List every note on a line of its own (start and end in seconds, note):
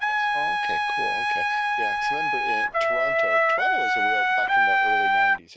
0.00 2.69 G#5
2.73 3.58 E5
3.58 4.48 F#5
4.48 5.37 G5